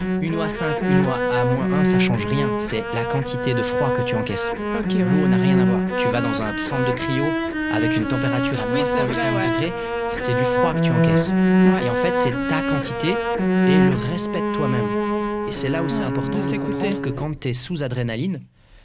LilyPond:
\new Staff \with { instrumentName = "cello" } { \time 4/4 \tempo 4 = 112 fis8 gis8 ais8 fis8 b4 fis4 | gis4 ais4 b2 | ais8 gis8 fis2 b8 cis'8 | dis'8 b8 e'4 dis'4 cis'4 |
b4 e'4 ais4 b4 | e4 fis4 b4 cis'4 | ais4 fis4 gis2~ | gis4 cis2. | }